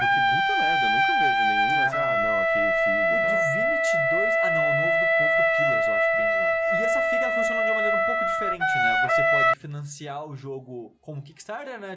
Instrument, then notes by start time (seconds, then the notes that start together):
trumpet
0.00 G5
1.92 E5
8.60 F#5
9.07 E5